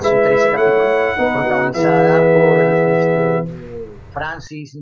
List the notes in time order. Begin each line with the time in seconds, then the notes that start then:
0.00 G#3 E4 B4 E5
0.56 A3 C#5 F#5
1.17 B3 D#4 B4
1.44 F#4
1.72 E3 B3 G#4 E5